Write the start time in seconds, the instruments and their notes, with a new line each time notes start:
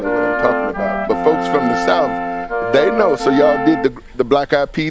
0.00 bassoon A#3, clarinet D4, oboe F4, flute D5
0.35 bassoon A3, clarinet C4
0.72 bassoon G3, clarinet A#3, oboe G4, flute E5
1.06 bassoon F3, clarinet C4, oboe A4, flute F5
2.47 bassoon A#3, clarinet A#3, oboe F4, flute D5
3.16 bassoon A3, clarinet C4, oboe A4, flute F5